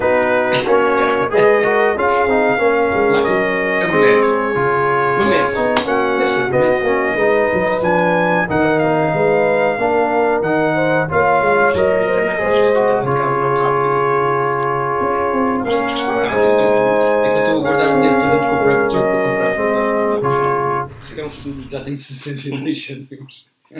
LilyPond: <<
  \new Staff \with { instrumentName = "trumpet" } { \time 4/4 \tempo 4 = 92 b'4 cis''4 dis''4 f''4~ | f''4 dis''4. cis''4.~ | cis''4 fis''4 dis''2 | gis''4 fis''8 f''2~ f''8 |
fis''4 f''4 dis''2 | cis''1 | f''8 fis''8 gis''2 f''4~ | f''4 dis''2 cis''4 | }
  \new Staff \with { instrumentName = "horn" } { \time 4/4 fis'2 b'8 ais'8 gis'4 | ais'2 gis'2~ | gis'4 fis'2 b'4~ | b'4 ais'4 b'4 ais'4~ |
ais'8 c''8 cis''4. c''16 ais'16 c''4 | gis'1 | ais'4 c''2 gis'4 | ais'2 gis'2 | }
  \new Staff \with { instrumentName = "trombone" } { \time 4/4 dis'4 cis'4 gis'8 fis'8 f'8 dis'8 | cis'2 c'4 f'4~ | f'8 dis'8 cis'4 b8 cis'8 dis'4 | d'4 dis'2 d'4 |
dis'4 f'4 ais'4 gis'8 fis'8 | f'1 | cis'4 dis'2 cis'4~ | cis'2 c'4 f'4 | }
  \new Staff \with { instrumentName = "tuba" } { \time 4/4 b4 ais4 gis4 cis'8 c'8 | ais8 gis8 fis4 gis4 cis4 | cis'8 b8 ais4 b8 ais8 gis8 fis8 | f4 dis4 gis4 ais4 |
dis4 ais8 gis8 fis4 gis4 | cis2. cis'8 c'8 | ais4 gis2 cis'8 c'8 | ais8 gis8 fis4 gis4 cis4 | }
>>